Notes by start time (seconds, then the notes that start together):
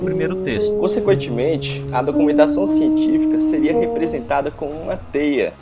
0.00 F#3
0.54 G#3
1.07 C#3
2.12 D4
2.64 D#4
3.72 A#3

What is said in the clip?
primeiro texto. Consequentemente, a documentação científica seria representada como uma teia,